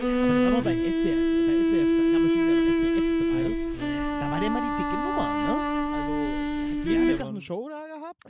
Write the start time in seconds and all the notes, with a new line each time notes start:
0.00 B3
0.64 E4
3.80 D4
6.86 E4